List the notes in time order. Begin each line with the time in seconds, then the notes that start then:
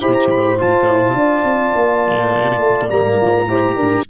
0.00 E4 G4 C5 B5
0.13 A#5
0.29 B5
0.58 F4 A5
0.87 E4
1.14 D4 D5
1.43 C4
1.75 A#3
2.58 A3
2.89 G3 A#3 A#5
3.21 F4
3.48 E4 G4 C5
3.75 D4 A#4